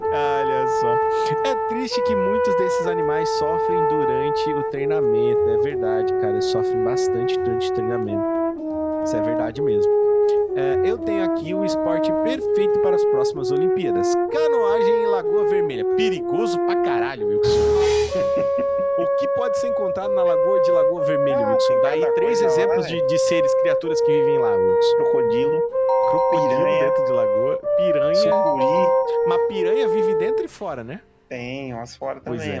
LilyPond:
\new Staff \with { instrumentName = "horn" } { \time 4/4 \tempo 4 = 63 a'2 b'4 a'4~ | a'4 gis'4 fis'2~ | fis'8 e'8 dis'4 gis'4 fis'8 e'8 | dis'4 gis'4 fis'8 f'8 ais'4 |
gis'8 fis'8 f'4 gis'4 cis''4~ | cis''4 c''4 cis''8 c''8 ais'4 | c''4 ais'2 c''4~ | c''4 d''4 c''8 ais'8 a'4 | }